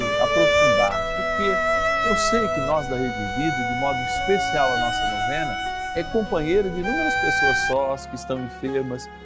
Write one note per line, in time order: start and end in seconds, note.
0.00 0.90 D5
0.91 2.73 E5
2.75 6.82 F#5
6.82 7.73 G5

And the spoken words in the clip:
aprofundar, porque eu sei que nós da Rede Vida, de modo especial a nossa novena, é companheira de inúmeras pessoas sós que estão enfermas,